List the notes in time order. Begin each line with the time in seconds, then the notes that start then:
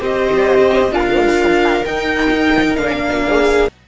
0.00 C4 G4 C5 D#5
0.91 D4 F4 A#4 F5
1.85 D#4 G5
2.76 A#3 D4 F5
3.26 G#4